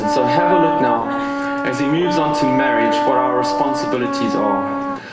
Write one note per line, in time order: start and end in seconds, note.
0.00 1.00 D4
1.00 2.00 C#4
2.03 3.99 D4
3.99 4.99 C#4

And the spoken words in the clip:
And so have a look now as he moves on to marriage, what our responsibilities are.